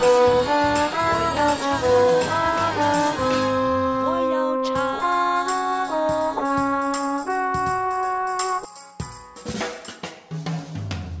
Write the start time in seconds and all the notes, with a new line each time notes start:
0.00 B3
0.45 D4
0.92 E4
1.35 D4
1.60 C#4
1.80 B3
2.29 E4
2.75 D4
3.15 C4
5.01 F4
5.45 F#4
5.89 D#4
6.39 C#4
7.26 F#4